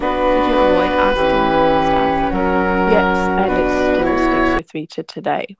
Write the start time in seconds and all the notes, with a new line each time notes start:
0.00 B3 D4 F#4 B4
1.15 E3 C#4 G4
2.29 F#3 F#4 A#4
3.46 B2 D4 B4
4.03 E4 C#5